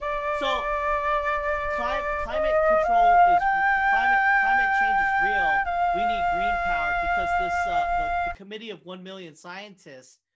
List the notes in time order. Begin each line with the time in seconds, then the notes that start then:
0.01 D5
2.28 D#5
2.83 F5
3.39 G5
5.65 F5